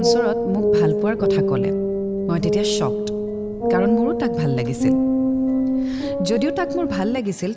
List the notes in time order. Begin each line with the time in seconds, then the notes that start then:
0.00 A#3
0.57 G#3
1.21 G3
2.41 G#3
3.60 A#3
4.79 C4
5.99 C#4